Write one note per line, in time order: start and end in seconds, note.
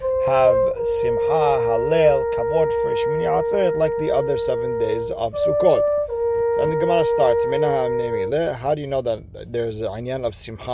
0.00 0.75 C5
0.75 5.31 A#4
5.33 6.08 D5
6.08 8.35 A#4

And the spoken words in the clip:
have simcha, halel, kavod for Shemini Atzeret like the other seven days of Sukkot. So and the Gemara starts, How do you know that there's a inyan of Simcha